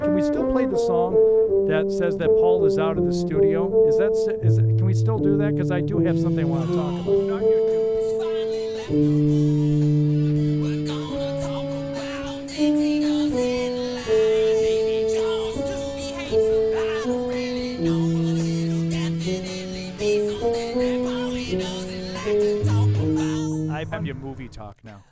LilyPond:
\new Staff \with { instrumentName = "tuba" } { \time 4/4 \tempo 4 = 81 d'8 c'8 ais8 a8 g4 a8 g8 | f8 g8 a4 a,4 d4 | e4 f8 g8 a2 | d2. cis'4~ |
cis'4 d'4 b4 a4~ | a4 cis'4 a4 b4 | e2 fis4 gis8 ais8 | b4 fis4 gis8 gis,8 dis4 | }